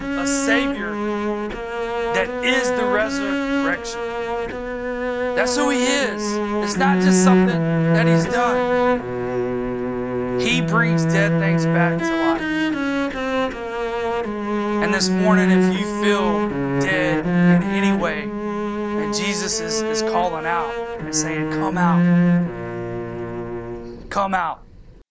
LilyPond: \new Staff \with { instrumentName = "cello" } { \time 4/4 \tempo 4 = 80 cis'4 gis4 ais4 b4 | cis'4 ais4 b2 | gis4 fis4 e4 b4 | b,2 e2 |
e'8 dis'8 cis'8 c'8 ais4 gis4 | fis4 gis4 cis8 dis8 f8 g8 | gis2 a4 ais4 | dis4 f4 ais,2 | }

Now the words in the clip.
a Savior that is the resurrection. That's who he is. It's not just something that he's done. He brings dead things back to life. And this morning, if you feel dead in any way, and Jesus is, is calling out and saying, come out. Come out.